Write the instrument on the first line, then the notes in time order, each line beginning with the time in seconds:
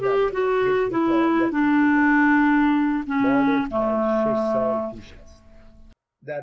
clarinet
0.00 G4
0.32 F#4
0.90 E4
1.51 D4
3.06 C#4
3.70 A3